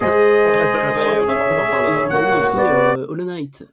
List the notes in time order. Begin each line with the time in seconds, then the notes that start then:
0.00 G#3 G#4 C5 D#5
1.26 C#4 C#5 E5
2.09 A#3 F#4 F#5
2.53 B3 B4 D5